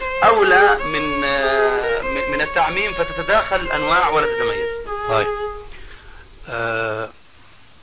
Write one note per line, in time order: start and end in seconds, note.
0.00 0.37 C5
0.37 0.78 G#4
0.78 1.39 C#5
1.39 1.80 G#4
1.83 2.02 A#4
2.02 2.42 C5
2.44 3.64 C#5
3.64 4.04 C5
4.04 4.86 A#4
4.86 5.67 G#4